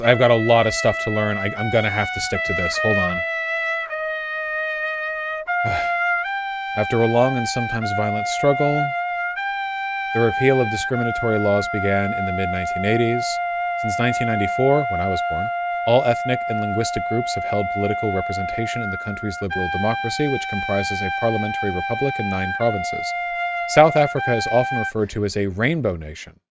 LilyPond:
\new Staff \with { instrumentName = "trumpet" } { \time 4/4 \tempo 4 = 77 e''2 fis''4 e''8 dis''8 | e''4 dis''2 f''4 | g''2 f''2 | g''2 f''2~ |
f''1~ | f''1~ | f''4 g''2.~ | g''4 f''2 g''4 | }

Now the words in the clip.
I've got a lot of stuff to learn. I, I'm gonna have to stick to this. Hold on. After a long and sometimes violent struggle, the repeal of discriminatory laws began in the mid 1980s. Since 1994, when I was born, all ethnic and linguistic groups have held political representation in the country's liberal democracy, which comprises a parliamentary republic and nine provinces. South Africa is often referred to as a rainbow nation.